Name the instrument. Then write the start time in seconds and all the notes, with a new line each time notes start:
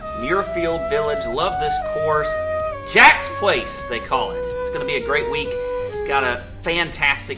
flute
0.00 D#5
0.44 E5
1.37 F#5
1.81 D#5
2.71 C#5
4.10 B4
4.99 A#4
5.43 B4
5.89 G#4